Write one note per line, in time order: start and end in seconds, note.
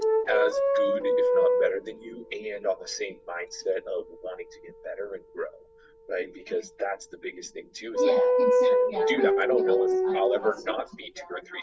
0.00 0.25 A4
0.28 0.50 B4
0.50 1.00 C#5
1.00 1.74 B4
1.74 7.94 A4
7.94 8.93 B4
8.94 9.18 A4
9.18 9.42 G4
9.42 10.41 F#4